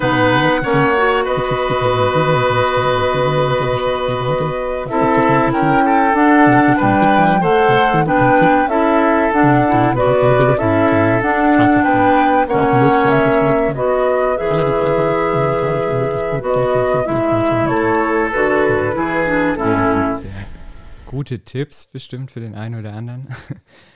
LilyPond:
<<
  \new Staff \with { instrumentName = "flute" } { \time 4/4 \tempo 4 = 95 fis''2 dis''2~ | dis''2.~ dis''8. e''16~ | e''8. g''4 fis''4 g''4 fis''16~ | fis''8. g''4 e''4 fis''4 d''16~ |
d''8. e''4 fis''4 g''4 fis''16~ | fis''8. e''4 dis''4 e''4~ e''16~ | e''2 dis''4 e''4 | cis''4 b'2 a'4 | }
  \new Staff \with { instrumentName = "oboe" } { \time 4/4 b'4 cis''4 b'2~ | b'2.~ b'8. a'16~ | a'8. ais'8 a'4. b'4 c''16~ | c''8. b'4 a'2 b'16~ |
b'8. a'2 b'4 cis''16~ | cis''4.~ cis''16 b'2~ b'16~ | b'1 | a'2 gis'4 e'4 | }
  \new Staff \with { instrumentName = "clarinet" } { \time 4/4 dis'4 cis'8 fis'2~ fis'8~ | fis'2.~ fis'8. e'16~ | e'4.~ e'16 d'2 a'16~ | a'8. d'4 e'4 d'8 e'8 fis'16~ |
fis'8. e'4 d'2 cis'16~ | cis'4.~ cis'16 fis'4 gis'4~ gis'16~ | gis'2 fis'4 e'4~ | e'4 fis'4 e'8 d'8 cis'4 | }
  \new Staff \with { instrumentName = "bassoon" } { \time 4/4 b4 ais4 b2~ | b2.~ b8. c'16~ | c'8. cis'4 d'4 g4 a16~ | a8. b4 cis'4 d'4 b16~ |
b8. cis'4 d'4 b4 ais16~ | ais4.~ ais16 b4 e4~ e16~ | e2 b4 gis4 | a4 d4 e4 a,4 | }
>>